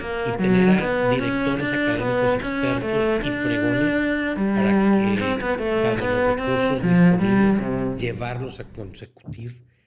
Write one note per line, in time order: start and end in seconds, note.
0.00 0.38 A#3
0.38 0.78 F#3
0.79 1.19 B3
1.19 1.59 C#4
1.60 1.99 D4
1.99 2.39 B3
2.42 2.81 C#4
2.81 3.21 A3
3.21 4.36 D4
4.36 5.16 G3
5.19 5.39 C4
5.40 5.58 B3
5.58 5.98 A3
5.99 6.38 B3
6.38 6.78 C4
6.82 7.19 F3
7.19 7.59 G3
7.59 7.99 C3